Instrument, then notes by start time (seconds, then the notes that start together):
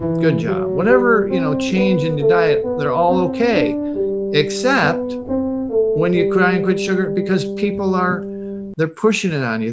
tuba
0.00 E3
0.46 F#3
0.87 G3
1.29 C4
1.75 B3
2.20 A3
2.63 B3
3.08 C4
3.53 D4
3.94 G3
4.81 B3
5.28 C4
5.69 A3
6.13 G3